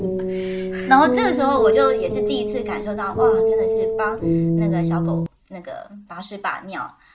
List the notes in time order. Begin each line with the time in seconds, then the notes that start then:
0.00 F#3
1.03 B3
1.56 A3
2.09 G#3
3.15 A3
4.22 E3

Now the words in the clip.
然后这个时候我就也是第一次感受到，哇，真的是帮那个小狗那个把屎把尿，